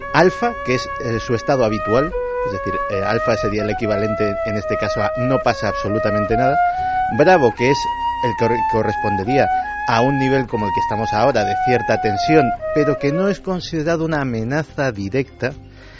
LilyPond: \new Staff \with { instrumentName = "flute" } { \time 4/4 \tempo 4 = 143 cis''1 | dis''4 b'4 cis''4 dis''4~ | dis''8 e''16 fis''16 e''2 dis''4~ | dis''4 cis''4 dis''4 f''4 |
fis''4 gis''4 ais''2 | a''4 gis''4 fis''4 gis''4~ | gis''4 ais''4 gis''4 fis''4 | gis''8 fis''8 f''4 dis''4 cis''4 | }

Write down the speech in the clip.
Alfa, que es su estado habitual, es decir, eh, alfa sería el equivalente en este caso a no pasa absolutamente nada. Bravo, que es el que correspondería a un nivel como el que estamos ahora, de cierta tensión, pero que no es considerado una amenaza directa.